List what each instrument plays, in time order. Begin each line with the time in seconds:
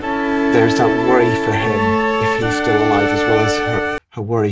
0.00 double bass C#4, cello E4, violin A4, trumpet A5
1.58 double bass A3, cello A4, violin C#5
2.40 double bass D4, violin D5, trumpet F#5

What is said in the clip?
there's that worry for him if he's still alive, as well as her, her worry